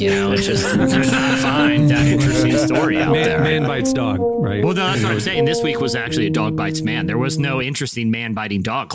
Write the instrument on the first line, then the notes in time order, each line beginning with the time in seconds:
tuba
0.00 G3
0.77 C4
1.53 D4
2.28 D#4
3.06 A#3
3.80 C4
4.18 A#3
4.56 G#3
5.34 A#3
6.06 D#3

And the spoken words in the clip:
You know, it's just we could not find that interesting story out there. Man, man bites dog, right? well, no, that's what I'm saying. This week was actually a dog bites man. There was no interesting man biting dog.